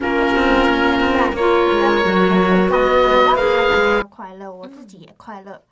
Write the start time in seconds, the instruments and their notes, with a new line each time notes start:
0.00 cello A#3, clarinet C#4, horn F4, oboe A#4
0.35 cello C4
0.69 cello C#4
0.99 cello C4
1.32 cello A#3, horn A#4, oboe C#5
1.39 clarinet F4
1.71 cello G#3
2.04 cello F#3, clarinet F#4
2.68 cello B3, horn B4, oboe D#5
3.34 cello A#3, clarinet G#4, oboe F5
3.74 cello G#3